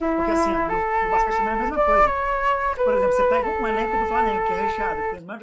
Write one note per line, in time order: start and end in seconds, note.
0.00 0.68 E4
0.68 1.72 A4
1.75 2.06 D5
2.06 2.75 C#5
2.77 3.43 B4
3.43 5.15 A4